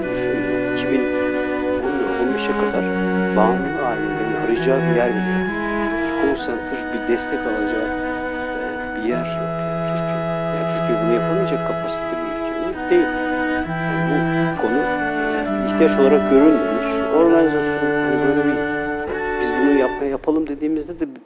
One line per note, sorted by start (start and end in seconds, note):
0.00 0.93 B2
0.00 1.82 D4
0.00 2.27 F#4
0.00 1.82 B4
0.93 1.83 B3
1.82 2.27 A#3
1.82 3.64 C#4
1.82 4.54 F#5
2.27 2.72 G#3
2.27 2.73 G#4
2.72 3.63 F#3
2.72 3.63 A#4
3.63 4.54 D#3
3.63 5.47 F#4
3.63 16.36 B4
4.54 5.01 E3
4.54 6.36 G#5
5.01 5.46 F#3
5.46 5.90 G#3
5.46 6.38 E4
5.90 6.35 A#3
6.35 9.08 B3
6.35 9.09 D#4
6.35 9.08 F#5
9.08 11.83 E3
9.08 12.73 G#4
9.08 12.72 E5
11.84 12.73 E4
12.73 13.64 B3
12.73 13.62 D#4
12.73 13.66 F#5
13.62 14.56 E3
13.62 14.53 E4
13.62 14.58 G5
14.53 15.00 B3
14.53 16.35 D4
14.53 15.44 F#5
15.00 15.45 A3
15.44 16.37 G3
15.44 17.25 E5
16.36 17.29 A3
16.36 17.25 C#4
16.36 20.00 A4
17.25 19.10 D3
17.25 19.07 D4
17.25 19.07 F#5
19.10 20.01 D4
19.10 20.03 F#4
19.10 20.03 A5